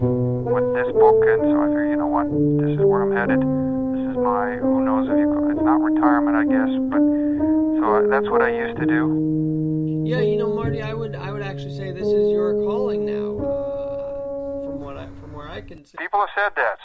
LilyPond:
\new Staff \with { instrumentName = "tuba" } { \time 4/4 \tempo 4 = 130 b,4 b4 a4 d'4~ | d'4 d4 g4 c'4~ | c'4 b4 c'4 d'4 | dis'4 d'4 c'4 d'4 |
dis'4 gis4 ais4 dis4~ | dis2 gis4 cis4~ | cis2 gis2~ | gis4 cis'2. | }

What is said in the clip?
with this book, and so I figured, you know what, this is where I'm headed. This is my who knows if you, it's not retirement, I guess, but so I, that's what I used to do. Yeah, you know, Marty, I would I would actually say this is your calling now. Uh, from what I, from where I can see, people have said that.